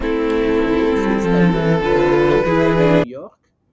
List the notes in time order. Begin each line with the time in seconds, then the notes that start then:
0.00 A3 C4 E4 A4
0.94 G3
1.22 F3 A4
1.53 E3
1.81 D3 F4 B4
2.45 E3 E4 G#4
2.77 D4